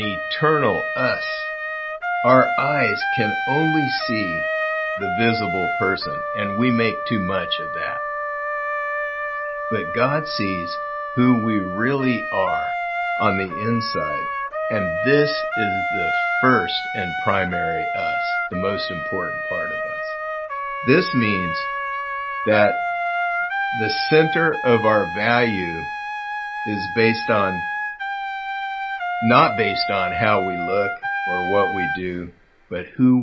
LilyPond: \new Staff \with { instrumentName = "trumpet" } { \time 4/4 \tempo 4 = 60 dis''2 f''4 g''4 | dis''4 f''4 d''2~ | d''1 | dis''8 f''4 cis''4 dis''4 f''8~ |
f''8 fis''4 f''4 dis''4.~ | dis''8 cis''2 f''4 g''8~ | g''8 gis''2.~ gis''8 | g''4 f''2 g''4 | }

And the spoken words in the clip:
eternal us. Our eyes can only see the visible person, and we make too much of that. But God sees who we really are on the inside, and this is the first and primary us, the most important part of us. This means that the center of our value is based on, not based on how we look or what we do, but who